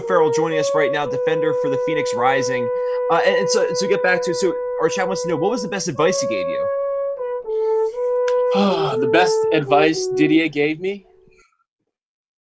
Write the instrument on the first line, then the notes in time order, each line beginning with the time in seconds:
horn
0.00 A#4
0.49 C#5
1.02 B4
5.94 C#5
7.17 B4
7.44 A4
7.92 B4
8.67 G4
8.89 A4
9.66 G4
9.92 F#4